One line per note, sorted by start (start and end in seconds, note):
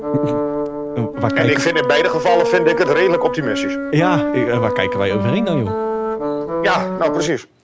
0.00 1.12 D3
1.12 1.68 C#4
1.70 2.25 B3
2.25 2.81 A#3
2.81 3.37 B3
3.38 3.94 C#4
3.97 4.50 D4
4.50 5.06 B3
5.07 5.63 G3
5.64 6.18 A3
6.18 6.46 D3
6.46 6.74 E3
6.74 7.01 F#3
7.01 7.28 D3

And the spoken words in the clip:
Waar, En ik vind in beide gevallen vind ik het redelijk optimistisch. ja, eh, waar kijken wij overheen dan, joh? Ja, nou precies.